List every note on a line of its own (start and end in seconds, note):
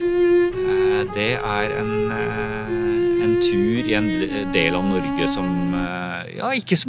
0.00 0.52 F4
0.53 1.06 F#4
1.07 2.67 G#4
2.67 3.74 F4
3.76 4.27 D#4
4.27 5.88 C#4